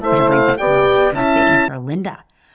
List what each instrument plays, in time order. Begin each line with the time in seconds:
0.00 bassoon A3, horn E4, saxophone C5, oboe E5
0.30 oboe F5
0.57 bassoon B3, horn G4, saxophone D5, oboe G5
1.12 bassoon C#4, horn E4, saxophone E5, oboe A5